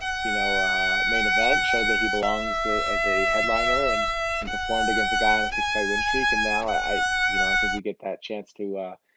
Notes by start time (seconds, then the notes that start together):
0.00 F#5
2.22 E5
4.46 F#5
5.51 G#5
6.68 F#5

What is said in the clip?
you know, uh, main event showed that he belongs to, as a headliner and and performed against a guy on a six fight win streak. And now I, I you know, I think we get that chance to uh,